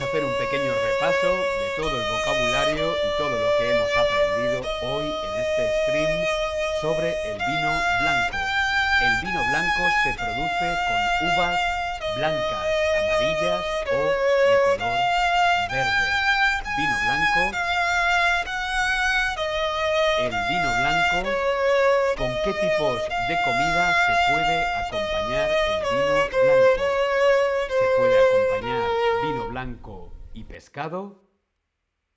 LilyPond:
\new Staff \with { instrumentName = "violin" } { \time 4/4 \tempo 4 = 65 cis''2 dis''4 d''4~ | d''4 dis''2. | f''4 g''4 gis''4 f''4~ | f''4 dis''2 cis''4 |
f''4 g''4 gis''4 f''4 | fis''4 dis''4 f''4 cis''4 | dis''4 f''2 dis''4 | cis''8 c''8 cis''4 c''4 ais'4 | }